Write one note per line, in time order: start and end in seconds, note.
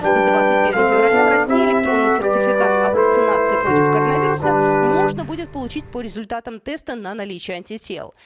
0.00 0.75 G3
0.00 0.73 D4
0.00 0.75 B4
0.00 0.72 G5
0.72 1.11 A3
0.72 1.12 C4
0.72 1.47 A4
0.72 1.45 F5
1.11 1.46 B3
1.11 1.47 D4
1.46 2.20 C4
1.46 1.84 E4
1.46 1.84 G4
1.46 2.22 E5
1.85 2.21 F#4
1.85 2.21 A4
2.20 2.92 G3
2.20 2.58 G4
2.20 3.67 B4
2.20 2.96 D5
2.59 2.93 F#4
2.92 3.65 A3
2.92 3.65 E4
2.92 4.41 C5
3.65 4.40 D3
3.65 4.38 F#4
3.65 4.41 A4
4.41 5.15 G3
4.41 5.14 D4
4.41 5.14 G4
4.41 5.15 B4